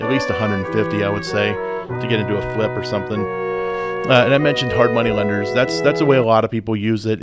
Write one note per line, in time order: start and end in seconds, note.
0.00 0.63 B3
0.00 0.28 D4
0.00 0.29 C#5
0.00 0.63 D5
0.28 0.59 F#4
0.28 1.23 B4
0.63 1.25 E3
0.63 1.25 G4
0.63 1.88 C#5
1.25 1.87 F#3
1.25 1.56 F#4
1.25 1.85 A#4
1.56 1.87 E4
1.85 3.13 B2
1.85 4.97 F#4
1.85 3.13 B4
1.91 3.14 D#4
3.13 4.39 F#3
3.13 4.37 A#3
3.13 4.38 C#5
4.37 6.24 B3
4.37 4.67 B3
4.37 5.00 D#5
4.67 4.98 A3
4.99 5.62 G#3
4.99 5.31 E4
4.99 6.24 E5
5.34 5.59 F#4
5.59 6.24 E3
5.59 6.21 G#4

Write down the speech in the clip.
At least 150, I would say, to get into a flip or something. Uh, and I mentioned hard money lenders. That's that's the way a lot of people use it.